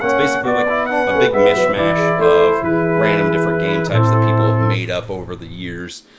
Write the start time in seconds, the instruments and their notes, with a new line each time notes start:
0.00 tuba A#3, trombone C#4, horn C#5, trumpet F#5
0.43 tuba B3, trombone F#4, horn B4, trumpet D5
0.69 trombone E4
0.86 trombone D4, trumpet F#5
1.07 trombone C#4
1.13 tuba A3
1.32 tuba G#3, trombone B3, trumpet E5
1.54 tuba F#3
1.75 tuba E3, trombone E4, trumpet D5
1.94 horn G#4
2.18 tuba A3, horn A4, trumpet C5
2.62 tuba E3, horn G#4, trumpet B4
3.91 tuba A2, trombone C4, horn E4, trumpet A4